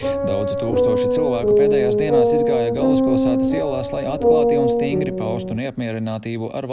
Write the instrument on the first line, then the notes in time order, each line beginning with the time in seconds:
tuba
0.01 C#4
0.72 B3
1.41 G#3
2.07 A#3
2.80 C4
3.50 C#4
4.21 A#3
4.90 F#3